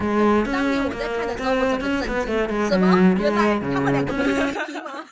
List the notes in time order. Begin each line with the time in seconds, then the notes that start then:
0.00 G#3
0.45 C#4
0.92 A#3
1.38 C4
1.81 C#4
2.07 B3
2.27 A3
2.49 G#3
2.71 F#3
3.16 G#3
3.61 C#3
4.10 C#4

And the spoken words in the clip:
对，当年我在看的时候，我整个震惊，什么？原来他们两个不是 CP 吗？